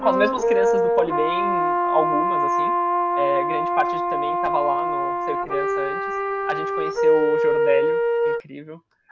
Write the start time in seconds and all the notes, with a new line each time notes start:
0.00 C4
0.38 A#3
1.09 F4
5.49 G4
6.95 A#4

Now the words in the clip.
com as mesmas crianças do Polibem, algumas, assim. É, grande parte também estava lá no Ser Criança antes. A gente conheceu o Jordélio, incrível.